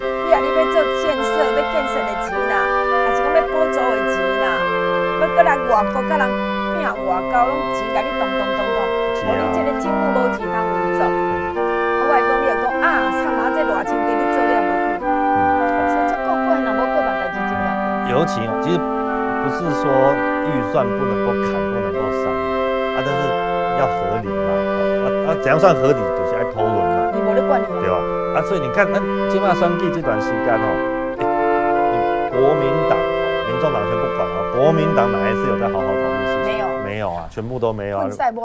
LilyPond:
<<
  \new Staff \with { instrumentName = "flute" } { \time 4/4 \tempo 4 = 52 e''4 f''4 g''8 f''8 e''4 | d''2 e''2~ | e''4 a''4 g''2 | f''4 g''8 f''8 e''4 d''4~ |
d''2. e''4 | f''4 d''4 e''4 f''8 e''8 | d''2 c''4 f''4 | e''4 d''2 e''4 | }
  \new Staff \with { instrumentName = "oboe" } { \time 4/4 c''2 d''4 c''4~ | c''4 b'4 c''2~ | c''8 ais'8 a'4 d''4 c''8 ais'8 | a'4 g'2.~ |
g'8 fis'8 g'4 b'4 c''4~ | c''4 b'4 c''2~ | c''4 b'4 g'4 a'8 b'8 | c''2 b'4 c''4 | }
  \new Staff \with { instrumentName = "clarinet" } { \time 4/4 g'4 a'4 g'2 | a'4 g'2. | c'4 f'2 e'4 | f'4 d'4 c'4 b4 |
c'4 d'4 g'2 | a'4 g'2 f'8 g'8 | a'4 g'8 f'8 e'4 f'4 | g'4 a'4 g'2 | }
  \new Staff \with { instrumentName = "bassoon" } { \time 4/4 c'4 a4 b4 c'4 | f4 g4 c4 c'8 ais8 | a8 g8 f4 ais4 c'4 | d'4 b4 c'4 g4 |
a4 b4 g4 c'4 | f4 g4 c'8 b8 a8 g8 | f4 g4 c4 d4 | e4 f4 g4 c4 | }
>>